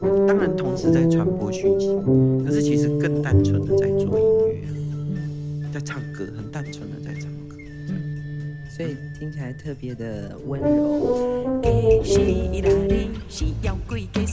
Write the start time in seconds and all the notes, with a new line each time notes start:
0.02 G3
0.40 F#3
0.83 E3
1.24 F#3
1.61 G3
2.06 C3
2.44 D3
3.29 G2
3.68 G3
4.10 A3
4.51 D3
10.61 D4
11.03 B3
11.44 C4
11.63 A#3
11.82 A3
12.08 G3
12.24 F#3
12.63 G3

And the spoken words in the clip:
当然同时在传播讯息，可是其实更单纯的在做音乐啊，嗯，在唱歌，很单纯的在唱歌，嗯，所以听起来特别的温柔。